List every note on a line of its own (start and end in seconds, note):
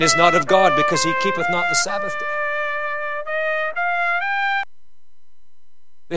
0.00 0.46 E5
0.47 0.93 D5
0.93 1.39 C5
1.39 1.85 F5
1.88 3.25 D5
3.25 3.72 D#5
3.75 4.20 F5
4.20 4.63 G5